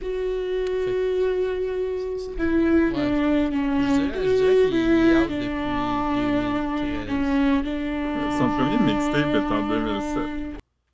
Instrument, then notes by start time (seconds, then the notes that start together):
viola
0.01 F#4
2.37 E4
2.95 D4
3.52 C#4
4.14 F#4
4.71 E4
5.29 D4
7.08 C#4
7.64 D4